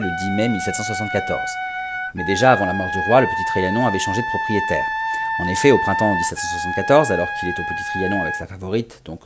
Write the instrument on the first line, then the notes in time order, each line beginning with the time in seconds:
trumpet
0.00 F#5
2.16 G#5
3.16 A5
6.34 G#5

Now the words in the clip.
le 10 mai 1774. Mais déjà avant la mort du roi, le Petit Trianon avait changé de propriétaire. En effet, au printemps 1774, alors qu'il est au Petit Trianon avec sa favorite, donc